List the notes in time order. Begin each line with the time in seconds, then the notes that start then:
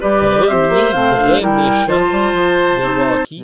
0.00 G3 G4 B4 D5
0.47 C4 C5 E5
0.69 A#3
0.92 A3 C4 F5
1.18 D4
1.40 G3 E4 A#4 G5
1.86 F3 F4 C5 A5
2.11 G3
2.33 F3
2.81 C4 D#4